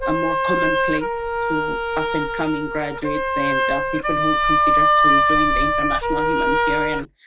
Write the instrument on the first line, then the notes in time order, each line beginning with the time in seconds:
oboe
0.00 C5
1.00 A#4
3.03 C5
4.02 D5
6.01 A#4